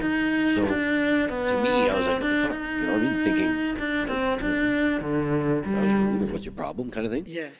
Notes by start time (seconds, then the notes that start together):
0.00 D#4
0.68 D4
1.29 B3
1.92 C4
2.21 D4
2.50 D#4
3.78 D4
4.07 C4
4.41 D4
5.00 D3
5.65 G3